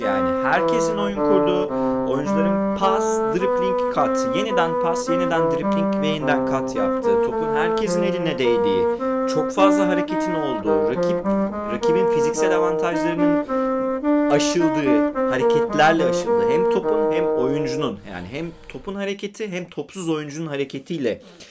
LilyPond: \new Staff \with { instrumentName = "bassoon" } { \time 4/4 \tempo 4 = 107 c'4 e4 d4 c4 | g4 a4 b4 c'4 | b4 c'8 e8 g4 c4 | c'8 ais8 a4 f4 ais4 |
c'4 d'4 dis'4 dis8 f8 | g8 gis8 ais4 dis4 dis'8 d'8 | c'4 d'4 dis'8 d'8 c'8 ais8 | gis8 f8 ais4 dis2 | }